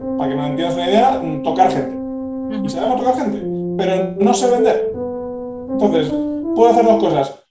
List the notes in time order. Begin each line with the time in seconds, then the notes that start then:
0.00 C4
3.39 F3
4.14 G3
4.55 A3
4.93 B3
5.68 C4
6.08 D4
6.42 E4